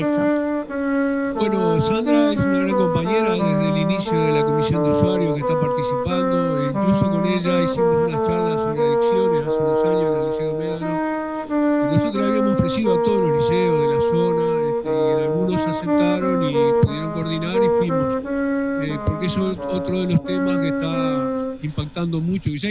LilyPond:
\new Staff \with { instrumentName = "bassoon" } { \time 4/4 \tempo 4 = 89 d'4 cis'4 a4 d'8 cis'8 | b8 a8 g4 a4 d4 | b4 c'4 g4 c'8 ais8 | a4 ais4 dis2 |
dis'4 d'4 c'4 ais4~ | ais2 dis4 dis'8 d'8 | c'8 ais8 gis4 ais8 c'8 cis'4 | gis4 cis4 cis'4 c'4 | }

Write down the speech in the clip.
eso? Bueno, Sandra es una gran compañera desde el inicio de la comisión de usuarios que está participando. E incluso con ella hicimos unas charlas sobre adicciones hace unos años en el Liceo de Médano. Nosotros le habíamos ofrecido a todos los liceos de la zona este, y en algunos aceptaron y pudieron coordinar y fuimos. Eh, porque eso es otro de los temas que está impactando mucho, que ya